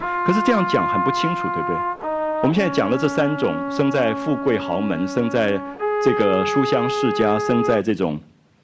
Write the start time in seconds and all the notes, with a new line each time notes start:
0.00 F4
2.02 D#4
2.53 C#4
5.79 G#4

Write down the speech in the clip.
可是这样讲很不清楚，对不对？我们现在讲了这三种：生在富贵豪门，生在这个书香世家，生在这种。